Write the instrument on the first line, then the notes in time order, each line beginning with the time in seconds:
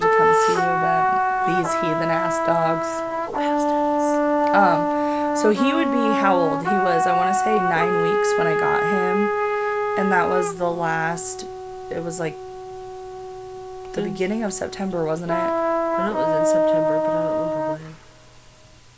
trombone
0.00 A4
0.56 F#4
1.64 E4
3.35 D4
5.54 C#4
6.64 F#4
7.79 G#4
10.53 F#4
15.27 E4
16.12 D#4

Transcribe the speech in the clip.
to come see you, but these heathen ass dogs. Bastards. Um, so he would be how old? He was, I want to say, nine weeks when I got him, and that was the last. It was like the beginning of September, wasn't it? I know it was in September, but I don't remember when.